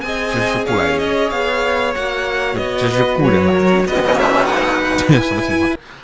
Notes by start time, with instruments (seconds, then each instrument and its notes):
0.00 cello C4, viola G#4, violin D#5 G#5
0.65 cello C#4, violin C#5 F5
0.98 violin D#5
1.30 cello B3, violin F5
1.94 cello A#3, viola F#4, violin F#5
2.55 cello B3, violin D#5
2.88 violin B4
3.21 cello F#3, violin C#5
3.51 violin A#4
3.85 cello B3, violin B4 D#5
4.18 cello C#4, violin E5
4.46 cello D#4, violin F#5
5.11 viola E4, cello E4, violin G#5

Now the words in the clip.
只是故来人。”呃，只是故人来，这 什么情况？